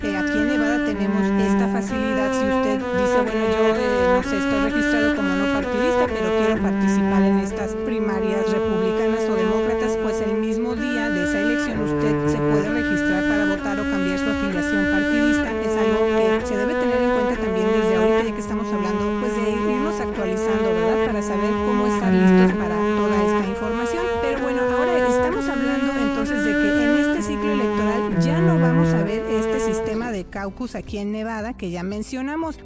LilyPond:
\new Staff \with { instrumentName = "cello" } { \time 4/4 \tempo 4 = 64 d'4 g4 c'4 b8 a8 | b8 cis'8 d'8 cis'8 b8 a8 g4 | a2.~ a8 d'8~ | d'8 d4 d'4 cis'4 d'8~ |
d'8 a4 b4 a4 gis8~ | gis4. a4 gis4 fis8 | gis4 ais4 b4 cis'4 | d'4 gis4 e4 a4 | }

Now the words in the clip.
Eh, aquí en Nevada tenemos esta facilidad. Si usted dice, bueno, yo eh, no sé, estoy registrado como no partidista, pero quiero participar en estas primarias republicanas o demócratas, pues el mismo día de esa elección usted se puede registrar para votar o cambiar su afiliación partidista. Es algo que se debe tener en cuenta también desde ahorita, ya que estamos hablando pues de irnos actualizando, ¿verdad? Para saber cómo estar listos para toda esta información. Pero bueno, ahora estamos hablando entonces de que en este ciclo electoral ya no vamos a ver este sistema de caucus aquí en Nevada que ya mencionamos.